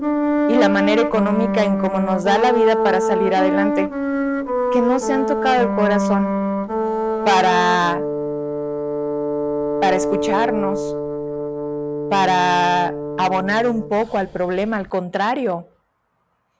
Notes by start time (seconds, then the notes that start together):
0.00 D4
1.12 G3
2.23 A3
3.34 D4
3.89 C#4
4.45 B3
5.00 A3
5.56 G3
6.67 A3
7.79 D3